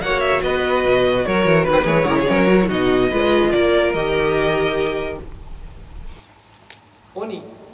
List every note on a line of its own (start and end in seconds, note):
0.00 0.41 A#3
0.00 1.83 F#4
0.00 0.42 C#5
0.00 0.20 F#5
0.20 0.41 E5
0.42 0.84 B3
0.42 1.25 B4
0.42 1.25 D#5
0.84 1.25 B2
1.25 1.45 F#3
1.25 1.66 A#4
1.25 1.64 C#5
1.45 1.66 E3
1.64 1.86 D#3
1.64 1.84 B4
1.64 2.07 B4
1.83 2.04 E3
1.83 2.03 G#4
1.83 2.69 C#5
2.04 2.25 C#3
2.04 2.27 E4
2.04 2.17 A#4
2.19 2.29 G#4
2.27 2.70 F#3
2.27 2.47 C#4
2.27 2.67 A#4
2.47 2.57 F#4
2.62 2.69 E4
2.62 3.09 F#4
2.69 3.11 B2
2.69 3.10 D#4
2.69 3.51 D#5
3.10 3.52 G#3
3.10 3.95 F4
3.10 3.51 B4
3.51 3.94 A#3
3.51 5.19 A#4
3.51 3.92 D5
3.93 5.18 D#3
3.93 5.19 G4
3.93 5.17 D#5